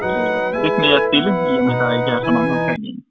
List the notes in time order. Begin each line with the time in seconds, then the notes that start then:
0.00 F#3 D#4 B4 F#5
0.52 G#3 E4 G#5
0.84 A3
1.11 B3 F#5
1.66 B2 D#4
2.21 E3 E4 G#5
2.50 D#4